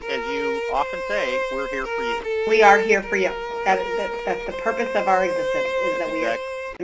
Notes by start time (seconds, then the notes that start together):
0.01 A#4
0.74 C5
1.84 A#4
2.23 A4
3.02 A#4
4.49 C5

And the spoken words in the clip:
as you often say, we're here for you. We are here for you. That, that, that's the purpose of our existence, is That's that we are exact- to